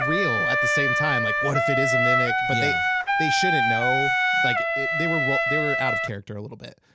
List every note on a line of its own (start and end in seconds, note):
0.00 1.52 D5
1.54 2.26 E5
2.26 3.02 F#5
3.07 3.80 G5
3.80 4.56 F#5
4.56 6.08 E5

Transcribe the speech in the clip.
real at the same time. Like, what if it is a mimic? But Yeah. they they shouldn't know. Like it, they were ro- they were out of character a little bit.